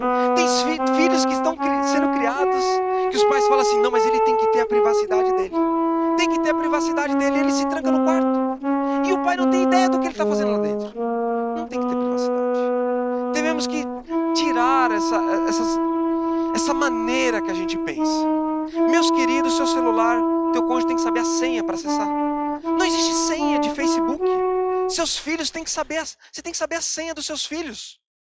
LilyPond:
\new Staff \with { instrumentName = "saxophone" } { \time 4/4 \tempo 4 = 77 b4 c'4 cis'4 fis'4 | gis'4 a'4 gis'8 fis'8 e'4~ | e'4 cis'4 c'4 cis'4 | c'4 gis4 ais4 b4~ |
b2 e'2~ | e'2. dis'4 | e'1 | d'4 e'4 d'8 e'8 fis'4 | }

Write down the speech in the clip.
Tem filhos que estão sendo criados que os pais falam assim: não, mas ele tem que ter a privacidade dele. Tem que ter a privacidade dele, ele se tranca no quarto. E o pai não tem ideia do que ele está fazendo lá dentro. Não tem que ter privacidade. Devemos que tirar essa, essas essa maneira que a gente pensa. Meus queridos, seu celular, teu cônjuge tem que saber a senha para acessar. Não existe senha de Facebook. Seus filhos têm que saber, você tem que saber a senha dos seus filhos.